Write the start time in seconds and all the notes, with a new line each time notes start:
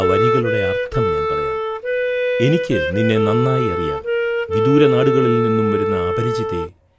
0.00 A4
0.43 B4
0.91 A4
1.82 B4
2.69 C5
2.92 B4
3.13 A4
4.03 A#4
4.48 A4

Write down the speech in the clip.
വരികളുടെ അർത്ഥം ഞാൻ പറയാം. എനിക്ക് നിന്നെ നന്നായി അറിയാം. വിദൂര നാടുകളിൽ നിന്നും വരുന്ന അപരിചിതയെ